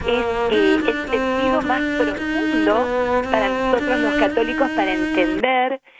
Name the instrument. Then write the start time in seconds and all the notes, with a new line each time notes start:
cello
0.00 A#3
0.53 D#4
0.81 D4
1.07 C4
1.62 D4
2.17 D#4
2.70 B3
3.23 C4
3.78 D4
4.30 D#4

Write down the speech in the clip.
es eh, el sentido más profundo para nosotros los católicos para entender